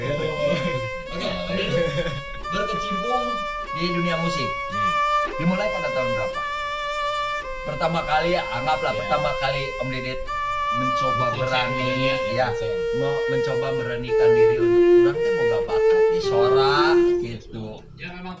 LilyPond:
\new Staff \with { instrumentName = "viola" } { \time 4/4 \tempo 4 = 111 c''2 cis''2~ | cis''8 d''2~ d''16 cis''4~ cis''16~ | cis''8. d''4 c''2 d''16~ | d''4.~ d''16 c''2~ c''16~ |
c''2. d''4~ | d''4 c''2 ais'4~ | ais'2 a'4 f'4 | ais'4 a'4 g'4 f'4 | }